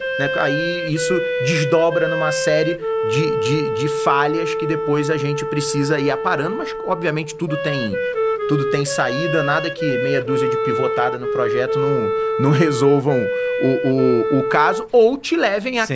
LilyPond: \new Staff \with { instrumentName = "clarinet" } { \time 4/4 \tempo 4 = 129 c''2 b'2 | c''2 a'2~ | a'1~ | a'1 |
cis''4 b'8 a'8 gis'4 cis''4~ | cis''4 b'4 a'2 | gis'4 a'2. | b'2 a'2 | }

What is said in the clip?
Né? Aí isso desdobra numa série de, de, de falhas que depois a gente precisa ir aparando, mas obviamente tudo tem tudo tem saída, nada que meia dúzia de pivotada no projeto não, não resolvam o, o, o caso ou te levem a Sim.